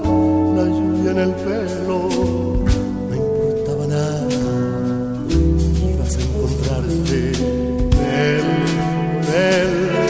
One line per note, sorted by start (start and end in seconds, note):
0.00 1.04 D#4
1.04 2.09 C#4
2.09 3.14 B3
3.15 4.19 A3
4.19 5.24 B3
5.26 5.79 E3
5.79 6.32 F#3
6.32 6.84 G#3
6.84 7.37 E3
7.38 8.40 B3
8.40 9.44 E3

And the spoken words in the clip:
la lluvia en el pelo, no importaba nada, ibas a encontrarte con él, con él,